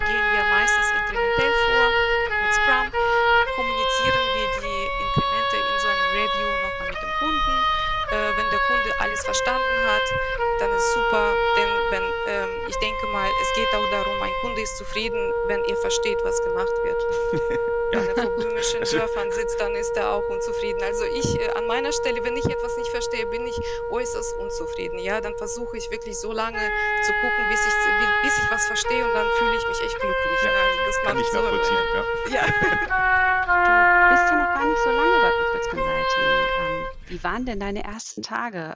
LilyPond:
\new Staff \with { instrumentName = "oboe" } { \time 4/4 \tempo 4 = 52 gis'4 ais'4 gis'8 ais'8 c''4 | cis''2 dis''4 cis''4 | c''4 ais'2 c''4~ | c''4 ais'2.~ |
ais'1~ | ais'2. gis'4~ | gis'4 ais'4 c''4 ais'4 | gis'8 fis'8 f'4 ais'4 c''4 | }